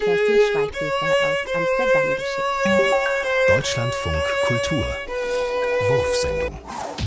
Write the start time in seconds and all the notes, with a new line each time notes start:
0.00 G#4
0.73 C#5
1.46 C5
2.18 C#5
3.23 C5
3.62 C#5
5.07 B4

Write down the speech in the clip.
Kerstin Schweighöfer aus Amsterdam geschickt. Deutschlandfunk Kultur Wurfsendung